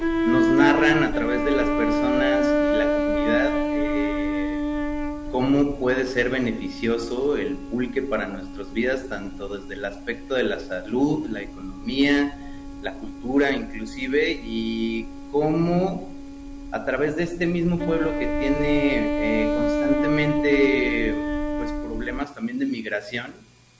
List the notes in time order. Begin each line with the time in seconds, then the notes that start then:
0.00 E4
1.11 D4
5.54 C#4
17.78 D4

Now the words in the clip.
nos narran a través de las personas y la comunidad eh, cómo puede ser beneficioso el pulque para nuestras vidas, tanto desde el aspecto de la salud, la economía, la cultura inclusive, y cómo a través de este mismo pueblo que tiene eh, constantemente pues problemas también de migración,